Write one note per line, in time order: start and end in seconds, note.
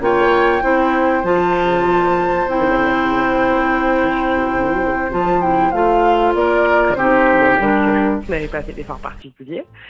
0.00 0.62 A#3
0.00 0.61 F4
0.00 0.63 C#5
0.00 1.24 G5
0.61 1.23 C4
0.61 1.23 E4
0.61 6.35 C5
1.23 2.46 F3
1.23 2.47 F4
1.23 2.48 A5
2.47 5.10 C4
2.47 5.10 E4
2.47 5.12 G5
5.10 5.72 F3
5.10 5.41 F4
5.10 5.41 A5
5.41 5.72 E4
5.41 5.71 G5
5.71 6.34 A3
5.71 6.97 F4
5.71 6.33 F5
6.34 6.94 A#3
6.34 6.97 A#4
6.34 6.94 D5
6.94 7.56 C4
6.94 7.59 D#4
6.94 8.20 G4
6.94 7.56 C5
7.59 8.21 G3
7.59 8.22 D4
7.59 8.22 A#4